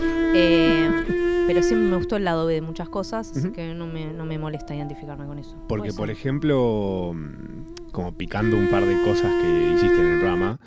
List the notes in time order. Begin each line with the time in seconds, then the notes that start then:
0.00 E4
1.06 F4
2.11 E4
8.41 F4